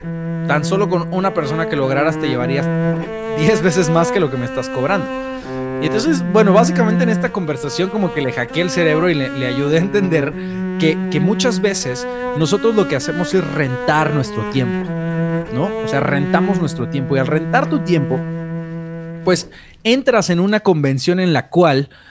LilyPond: \new Staff \with { instrumentName = "cello" } { \time 4/4 \tempo 4 = 99 e2 a4 dis4 | e4 a4 b4 c'4~ | c'4 c4 f2 | ais2 c'4 cis'4 |
cis4 fis2~ fis8 b8~ | b8 cis'4 d'8 cis'8 b8 a8 gis8 | fis8 e4 a4 fis4 e8~ | e1 | }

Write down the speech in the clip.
tan solo con una persona que lograras te llevarías 10 veces más que lo que me estás cobrando. Y entonces, bueno, básicamente en esta conversación como que le hackeé el cerebro y le, ayudé a entender que, que, muchas veces nosotros lo que hacemos es rentar nuestro tiempo, ¿no? O sea, rentamos nuestro tiempo y al rentar tu tiempo, pues entras en una convención en la cual